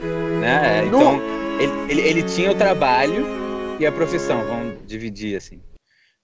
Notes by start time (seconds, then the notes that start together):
0.00 E3 E4 G#4 B4
0.47 D#4 F#4
0.92 A3 C#4 E4 C#5
1.40 G#3
1.89 F#3 A4 D#5
2.82 G#3 C4 G#4
3.34 F#4
3.78 C#3 G#3 F4 C#5